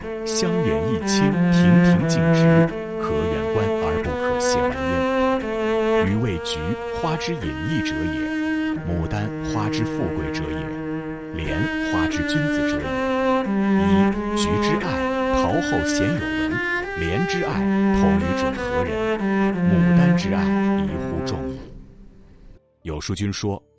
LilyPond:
\new Staff \with { instrumentName = "cello" } { \time 4/4 \tempo 4 = 89 a4. g8 f4 e4 | a2 b4 c'4 | a4 ais2 dis'4~ | dis'4 dis2.~ |
dis4 dis'4 d'4 c'4 | g4 gis4 c'4 d'4 | dis'8 f'8 g'4 g4 c'8 b8 | a8 g8 f4 g4 c4 | }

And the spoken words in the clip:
香远益清，亭亭净植，可远观而不可亵玩焉。予谓菊花之隐逸者也，牡丹花之富贵者也，莲花之君子者也。一菊之爱，陶后鲜有闻；莲之爱，同予者何人？牡丹之爱，宜乎众矣。有书君说